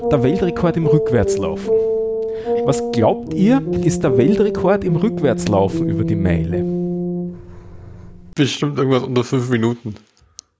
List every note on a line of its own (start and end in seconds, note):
0.00 0.81 A#3
0.82 1.22 A3
1.22 1.63 G3
1.64 2.44 A3
2.44 3.25 A#3
3.26 3.64 D#3
3.64 4.05 F3
4.06 4.86 G3
4.86 5.67 F3
5.69 6.49 E3
6.49 7.30 F3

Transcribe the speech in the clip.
Der Weltrekord im Rückwärtslaufen. Was glaubt ihr, ist der Weltrekord im Rückwärtslaufen über die Meile? Bestimmt irgendwas unter fünf Minuten.